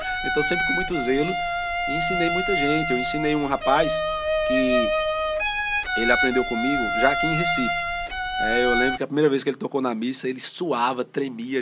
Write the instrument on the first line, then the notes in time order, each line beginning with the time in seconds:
violin
0.00 F#5
0.92 F5
3.60 D#5
5.39 G#5
5.85 F#5
6.30 F5
8.10 F#5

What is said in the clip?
Então, sempre com muito zelo. E ensinei muita gente. Eu ensinei um rapaz que ele aprendeu comigo já aqui em Recife. É, eu lembro que a primeira vez que ele tocou na missa, ele suava, tremia,